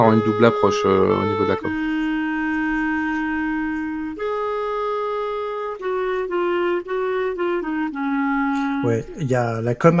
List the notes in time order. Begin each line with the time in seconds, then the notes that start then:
0.00 G#4
1.07 A4
1.61 D#4
4.16 G#4
5.79 F#4
6.28 F4
6.85 F#4
7.35 F4
7.62 D#4
7.91 C#4